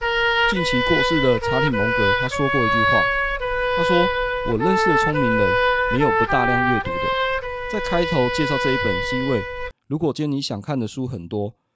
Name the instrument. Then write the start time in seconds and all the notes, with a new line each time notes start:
oboe
0.01 A#4
0.55 B4
1.41 A#4
1.72 B4
2.30 C#5
3.40 B4
4.59 A4
5.13 B4
5.99 A4
6.27 G4
6.84 C5
7.42 B4